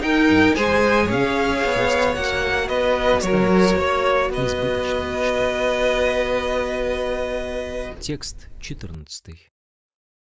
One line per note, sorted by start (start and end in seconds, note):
0.00 0.54 D#4
0.00 0.55 D#4
0.00 0.56 A#4
0.00 0.54 G5
0.54 1.09 G#3
0.54 2.14 G#4
0.54 1.04 C5
0.54 1.08 G#5
1.04 1.62 C#4
1.04 2.65 C#5
1.11 2.14 F5
1.64 2.16 B3
2.14 2.69 A#3
2.14 7.90 F#4
2.14 2.68 F#5
2.68 3.22 B3
2.68 3.22 B4
2.68 3.21 D#5
3.21 3.75 F#3
3.21 3.78 A#4
3.21 4.28 C#5
3.75 4.29 A#3
3.75 4.31 C#5
4.29 7.91 B3
4.29 7.94 B4
4.29 7.94 D#5